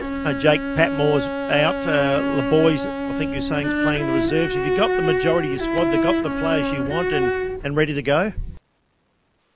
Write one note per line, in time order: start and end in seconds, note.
0.00 3.62 C#4
3.62 3.95 D4
3.96 4.28 E4
4.28 5.59 F#4
5.59 6.23 E4
6.23 6.89 C#4
6.90 7.56 F#4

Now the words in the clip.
Uh, Jake Patmore's out. Uh, the boys, I think you're saying, is playing in the reserves. Have you got the majority of your squad? They've got the players you want and, and ready to go?